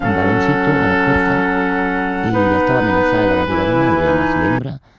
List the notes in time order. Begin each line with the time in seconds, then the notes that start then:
0.00 F#3 C#4 A4 F#5
2.31 B3 D#4 B4
3.46 E3 E4 G#5
4.03 D#4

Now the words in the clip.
varoncito a la fuerza y ya estaba amenazada en la barriga de mi madre, nací hembra